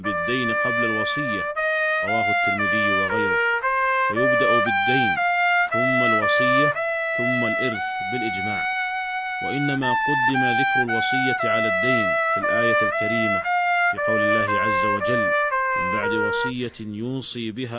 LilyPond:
\new Staff \with { instrumentName = "trumpet" } { \time 4/4 \tempo 4 = 116 d''2. dis''4 | f''4 d''4 ais'4 c''4 | d''4 g''4 f''4 e''4 | d''4 e''2 fis''4~ |
fis''2. a''4 | g''4 fis''4 e''2 | d''4 e''4 f''4 d''4 | c''4 d''4 c''4 ais'4 | }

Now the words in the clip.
بالدين قبل الوصية رواه الترمذي وغيره. فيبدأ بالدين ثم الوصية ثم الإرث بالإجماع. وإنما قدم ذكر الوصية على الدين في الآية الكريمة في قول الله عز وجل من بعد وصية يوصي بها